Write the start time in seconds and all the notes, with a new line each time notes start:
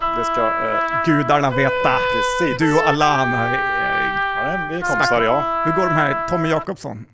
0.00 E4
1.50 B4
2.59 A4
2.99 G4
4.80 F4
5.16 E4